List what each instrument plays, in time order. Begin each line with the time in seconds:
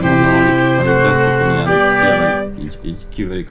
0.00 tuba C3, viola E4, oboe G4, violin C5
0.84 viola A3, oboe F#4
1.64 tuba G3, viola B3, oboe G4, violin D5